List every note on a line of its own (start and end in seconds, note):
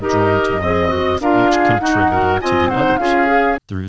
0.00 0.60 D#4
0.00 0.61 G4
0.00 0.61 A#4
0.00 1.19 D#5
0.61 1.20 C4
0.61 0.87 G#4
0.61 1.20 D#5
0.87 1.17 F#4
1.20 1.79 D4
1.20 1.79 F4
1.20 1.50 A#4
1.20 1.79 F5
1.51 1.80 G#4
1.79 2.09 D#4
1.79 2.39 D#4
1.79 2.10 F#4
1.79 2.38 F#5
2.10 2.40 F#4
2.10 2.40 A#4
2.40 2.98 C4
2.40 2.70 F4
2.40 2.69 D#5
2.40 2.68 G#5
2.68 2.99 D#4
2.68 2.99 C5
2.68 2.97 F#5
2.97 3.58 C#4
2.97 3.26 F4
2.97 3.58 G#4
2.97 3.56 F5
3.26 3.56 G#4